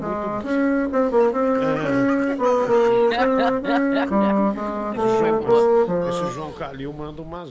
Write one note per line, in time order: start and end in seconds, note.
0.00 0.43 G#3
0.43 0.88 C#4
0.92 1.11 C4
1.11 1.32 A#3
1.32 1.77 C4
1.82 2.37 C#4
2.37 2.67 B3
2.67 3.12 A#3
3.17 3.61 C4
3.61 4.07 C#4
4.10 4.54 G3
4.54 4.95 G#3
4.95 5.40 A3
5.46 5.86 A#3
5.86 6.32 F3